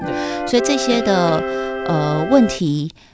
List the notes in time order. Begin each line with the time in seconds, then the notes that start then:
0.00 D4 F4 B4 G5
0.27 F5
0.53 C4 G4 C5 E5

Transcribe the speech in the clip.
对，所以这些的呃问题，